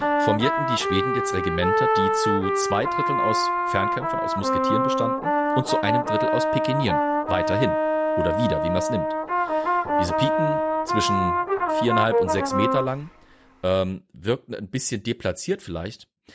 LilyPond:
\new Staff \with { instrumentName = "trombone" } { \time 4/4 \tempo 4 = 149 d'4 e'4 g'2 | a'2 g'4 f'4~ | f'2 e'4 c'4~ | c'4 d'4 dis'8 d'8 dis'4~ |
dis'4 d'4 dis'2~ | dis'2. f'8 dis'8 | f'8 d'8 dis'2 f'4~ | f'8 g'16 f'16 dis'8 f'8 ais8 dis'16 cis'16 c'4 | }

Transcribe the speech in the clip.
formierten die Schweden jetzt Regimenter, die zu zwei Dritteln aus Fernkämpfern, aus Musketieren bestanden und zu einem Drittel aus Pikenieren. Weiterhin. Oder wieder, wie man es nimmt. Diese Piken zwischen viereinhalb und sechs Meter lang, ähm, wirkt ein bisschen deplatziert vielleicht.